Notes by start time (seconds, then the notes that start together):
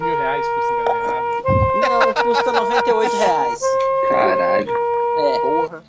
0.00 A#4
1.43 C5
2.15 A#4
3.60 C5
4.64 A#4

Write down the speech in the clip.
mil reais por esse errado. Não, custa 98 reais. Caralho. É. Porra.